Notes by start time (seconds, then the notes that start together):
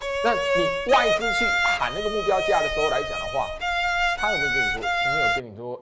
0.01 C#5
0.88 D#5
1.20 F5
1.79 D#5
3.60 F5
4.17 F#5
4.82 F5